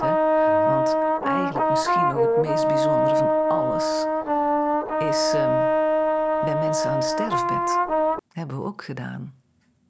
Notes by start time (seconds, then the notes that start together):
0.00 D#4
1.23 C#4
1.58 D#4
1.86 F4
2.14 A#3
2.45 D#4
4.25 D4
4.89 D#4
7.30 F4
7.88 D#4